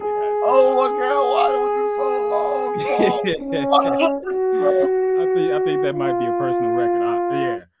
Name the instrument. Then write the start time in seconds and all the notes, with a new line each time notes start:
horn
0.00 G#4
3.38 C#4
4.23 F#4
5.91 F4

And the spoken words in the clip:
It has Oh my god, why was it so long? I think I think that might be a personal record. I, yeah.